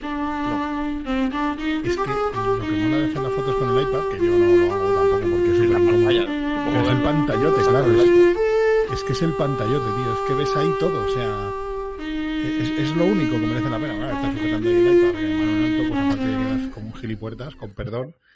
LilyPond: \new Staff \with { instrumentName = "viola" } { \time 4/4 \tempo 4 = 115 d'2 c'8 d'8 dis'8 f'16 g'16 | gis'8 g'8 dis'4 g'2 | f'4 g'4 f'2 | d'2 g'4 f'4 |
a'4 g'2.~ | g'2. dis'4~ | dis'2. cis'8 dis'8 | f'4 dis'4. cis'8 c'4 | }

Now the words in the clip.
no. Es que lo que mola de hacer las fotos con el iPad, que yo no lo hago tampoco porque es súper incómodo. es el pantallote, claro. Es, es que es el pantallote, tío. Es que ves ahí todo. O sea, es, es lo único que merece la pena. Bueno, estás sujetando ahí el iPad que de mano en alto, pues aparte de que quedas como un gilipuertas, con perdón.